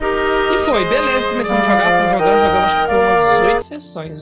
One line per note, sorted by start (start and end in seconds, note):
0.00 0.70 D#4
0.00 0.69 G4
0.00 0.72 A#4
0.00 1.44 D#5
0.69 1.43 G#3
0.69 2.13 G#4
0.69 1.43 C5
1.43 1.82 G3
1.43 2.15 D5
1.43 2.18 F5
1.82 2.17 F3
2.17 2.89 D#3
2.17 3.26 A#4
2.17 2.88 D#5
2.17 2.87 G5
2.87 3.62 A#3
2.87 3.60 D5
2.87 3.59 F5
3.26 3.62 G#4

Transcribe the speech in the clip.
E foi, beleza, começamos a jogar, fomos jogando, jogamos acho que foi umas oito sessões,